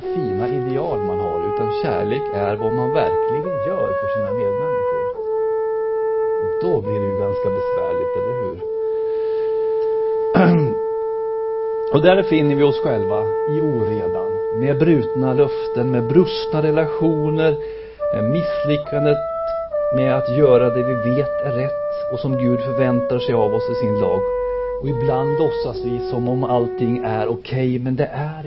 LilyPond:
\new Staff \with { instrumentName = "horn" } { \time 4/4 \tempo 4 = 70 fis'4 gis'2 a'4 | cis''4 b'4 a'2 | b'2 a'2~ | a'1~ |
a'1~ | a'4 d''4 e''4 d''4~ | d''2 cis''4 b'4~ | b'4 ais'4 fis'2 | }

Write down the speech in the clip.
fina ideal man har, utan kärlek är vad man verkligen gör för sina medmänniskor. Och då blir det ju ganska besvärligt, eller hur? Och där finner vi oss själva i oredan, med brutna löften, med brustna relationer, med misslyckandet med att göra det vi vet är rätt och som Gud förväntar sig av oss i sin lag. Och ibland låtsas vi som om allting är okej, okay, men det är